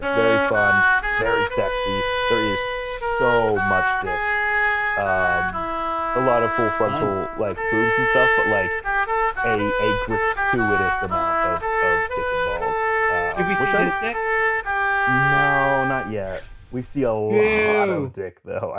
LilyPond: \new Staff \with { instrumentName = "oboe" } { \time 4/4 \tempo 4 = 119 cis'4 fis'4 gis'8 ais'8 b'4~ | b'2 ais'4 fis'4 | gis'2 fis'4 e'4~ | e'2. a'4~ |
a'4. g'8 a'8 fis'8 b'4 | a'8 g'8 fis'4 e'4 a'4 | b'4 a'4. g'4. | a'4 g'2. | }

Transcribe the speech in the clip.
It's very fun. It's very sexy. There is so much dick. Um, a lot of full frontal like boobs and stuff, but like a a gratuitous amount of of dick and balls. Um, Did we see which I- his dick? no, not yet. We see a lot of dick, though.